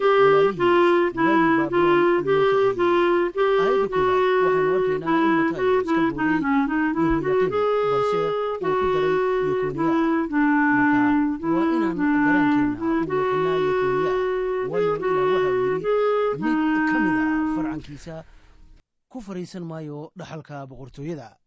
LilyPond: \new Staff \with { instrumentName = "clarinet" } { \time 4/4 \tempo 4 = 108 g'4 f'4 e'4 f'4 | g'4 f'4 g'4 fis'4~ | fis'4 e'4 fis'8 e'8 dis'8 cis'8 | dis'8 e'8 fis'8 gis'2 fis'8~ |
fis'4. e'4 d'4.~ | d'8 e'4 d'4. e'8 fis'8~ | fis'2~ fis'8 gis'8 fis'4~ | fis'8 gis'4 dis'2~ dis'8 | }